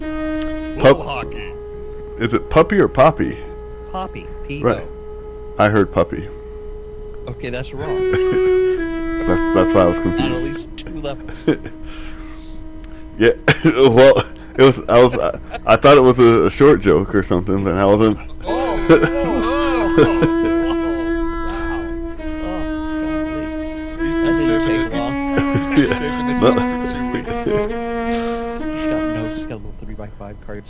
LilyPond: \new Staff \with { instrumentName = "viola" } { \time 4/4 \tempo 4 = 65 dis'4 gis'2.~ | gis'1~ | gis'8 fis'4 e'2 dis'8~ | dis'1~ |
dis'1 | e'1 | dis'2 e'4 cis'4 | b4. ais16 gis16 ais4 dis'4 | }